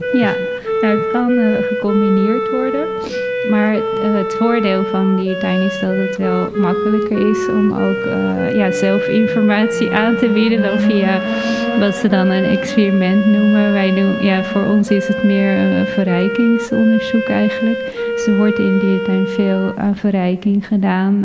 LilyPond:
\new Staff \with { instrumentName = "clarinet" } { \time 4/4 \tempo 4 = 97 b'4 a'4 b'4 a'4~ | a'4 b'4 a'2~ | a'8 cis''4 b'8 a'8 gis'4 fis'8~ | fis'8 ais'4 b'2 ais'8~ |
ais'4 c''8 cis''2 c''8~ | c''8 cis''2.~ cis''8 | c''2 ais'4 c''4~ | c''4 ais'2. | }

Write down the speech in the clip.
Ja, nou, het kan uh, gecombineerd worden. Maar uh, het voordeel van dierentuin is dat het wel makkelijker is om ook uh, ja, zelf informatie aan te bieden dan via wat ze dan een experiment noemen. Wij doen, ja, voor ons is het meer een verrijkingsonderzoek eigenlijk. Dus er wordt in dierentuin veel aan verrijking gedaan.